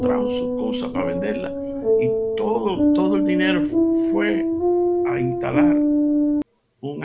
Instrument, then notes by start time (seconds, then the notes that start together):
tuba
0.00 B3
0.94 C#4
1.82 A3
2.76 D4
3.72 E4
4.59 F4
5.52 D4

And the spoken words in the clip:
trajo sus cosas para venderlas y todo, todo el dinero fue a instalar un